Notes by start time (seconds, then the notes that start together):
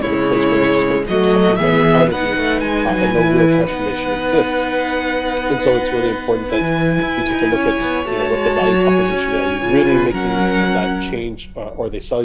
0.00 C#3 G#3 E4 C#5
1.07 F#3 A3 F#4 D#5
1.55 E3 B3 G#4 E5
2.11 B3 D#4 B4 F#5
2.37 A3
2.59 G#3 G#5
2.89 F#3
3.14 E3 E4
3.67 B3 D#4 F#5
6.49 E4 G#5
6.60 E3
7.00 E4
7.32 D#4
7.51 C#4 C#5
7.81 B3
8.05 A3 F#4 A5
8.30 G#3
8.60 F#3
8.85 G#5
9.09 C#4
9.61 C#3 F4
9.88 B4
10.09 F#3 C#4 A#4 F#5